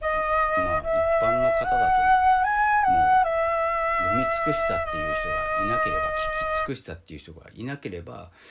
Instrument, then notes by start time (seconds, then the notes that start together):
flute
0.01 D#5
0.83 E5
1.63 F#5
2.43 G#5
2.84 F#5
3.24 E5
4.85 D#5